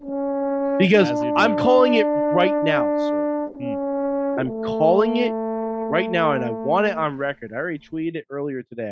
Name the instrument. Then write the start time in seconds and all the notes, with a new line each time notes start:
horn
0.00 C#4
0.88 D4
3.54 C#4
4.43 A3